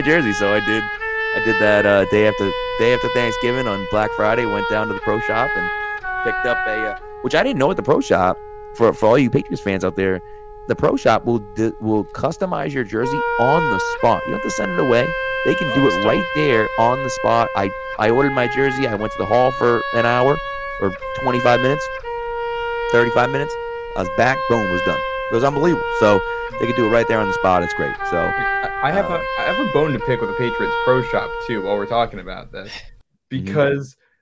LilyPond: \new Staff \with { instrumentName = "oboe" } { \time 4/4 \tempo 4 = 60 gis'4 a'4 b'2 | ais'4 gis'4 fis'4 gis'4~ | gis'1~ | gis'4 ais'4 c''2~ |
c''2 gis'4 cis''4~ | cis''4 c''4 ais'2 | c''4. ais'4 c''8 ais'8 gis'8 | g'4 c''4 ais'2 | }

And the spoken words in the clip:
jersey. So I did I did that uh, day after day after Thanksgiving on Black Friday. Went down to the pro shop and picked up a uh, which I didn't know at the pro shop for for all you Patriots fans out there, the pro shop will will customize your jersey on the spot. You don't have to send it away. They can do it dope. right there on the spot. I I ordered my jersey. I went to the hall for an hour or 25 minutes, 35 minutes. I was back. Boom, was done. It was unbelievable. So they could do it right there on the spot. It's great. So I have uh, a I have a bone to pick with the Patriots Pro Shop too. While we're talking about this, because